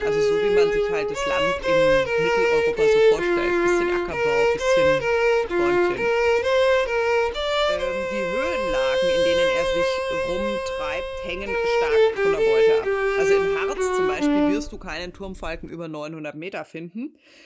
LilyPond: \new Staff \with { instrumentName = "violin" } { \time 4/4 \tempo 4 = 131 gis'2~ gis'8 cis''4 c''8~ | c''8 ais'4. a'4 f'4~ | f'4 ais'4 c''4 ais'4 | f'4 ais'4 c''4 ais'4 |
d''4 c''2.~ | c''1~ | c''4 ais'4 a'8 g'8 a'4 | g'2 fis'4 d'4 | }